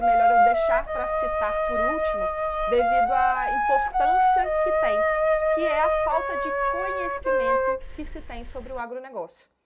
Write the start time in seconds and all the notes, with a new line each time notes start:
0.00 F5
0.53 E5
0.85 D#5
2.77 F5
3.05 F#5
3.34 G#5
3.92 F#5
4.43 D#5
6.09 C#5
7.24 C5